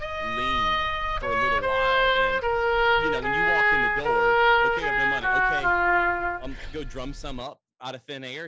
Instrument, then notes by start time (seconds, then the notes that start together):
oboe
0.00 D#5
1.21 C#5
1.61 C5
2.41 A#4
3.22 G#4
4.04 A#4
4.81 G#4
5.22 F#4
5.61 F4